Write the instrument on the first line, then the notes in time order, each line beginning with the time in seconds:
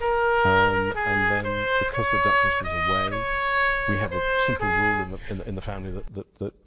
oboe
0.00 A#4
0.95 G#4
1.43 C5
1.92 C#5
2.63 D#5
3.11 C#5
4.11 C5
4.59 G#4